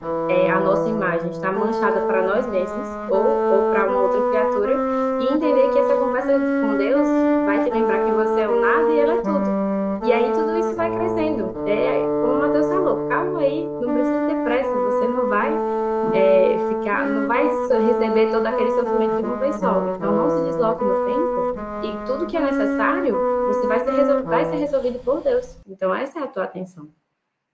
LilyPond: \new Staff \with { instrumentName = "bassoon" } { \time 4/4 \tempo 4 = 78 e2 a4 gis4 | a4 b4 c'4 b4 | cis'4 d'4 a4 ais4 | g4 a4 a,4 d4~ |
d2 d'4 b4 | a2 cis'8 b8 a4 | b8 a8 gis8 fis8 e4 b4 | gis4 cis'4 b4 c'8 e8 | }